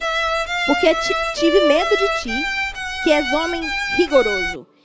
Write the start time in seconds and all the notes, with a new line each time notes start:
0.01 E5
0.46 F5
0.90 E5
1.36 D5
1.78 E5
2.27 G5
2.75 F#5
3.61 G5
4.10 F#5